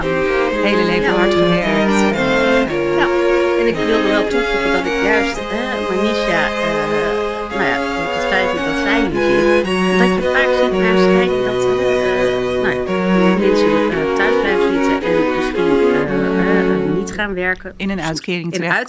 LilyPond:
<<
  \new Staff \with { instrumentName = "violin" } { \time 4/4 \tempo 4 = 112 c''2 d''4 dis''8 g''8 | f''4 cis''2 dis''4 | f''4 fis''8 f''8 dis''2~ | dis''2 f''2 |
fis''4 gis''4 ais''4 dis''4 | cis''4 dis''2. | cis''4 b'4 ais'4 gis'8 ais'8 | b'4 gis'4 fis'2 | }
  \new Staff \with { instrumentName = "violin" } { \time 4/4 g'4 gis'2 ais'4 | c''4 ais'2 gis'4~ | gis'4 ais'4 c''2~ | c''2 cis''2~ |
cis''4 b'4 cis''4 b'4 | ais'4 b'2. | ais'4 gis'4 fis'4 f'8 fis'8 | gis'8 fis'8 f'4 cis'2 | }
  \new Staff \with { instrumentName = "viola" } { \time 4/4 dis'2 f'4 dis'8 d'8 | c'4 f'2 dis'4 | cis'2 gis'2~ | gis'1 |
cis'4 f'4 fis'2~ | fis'1~ | fis'8 e'8 dis'4 cis'2 | dis'4 cis'8 b8 a2 | }
  \new Staff \with { instrumentName = "cello" } { \time 4/4 c'8 ais8 gis4 g8 f8 g4 | a4 ais2 c'4 | cis'4 ais4 gis2~ | gis2 cis'4 b4 |
ais4 gis4 fis4 b4 | fis4 b,2. | fis4 gis4 ais8 b8 cis'4 | b4 cis'4 fis2 | }
>>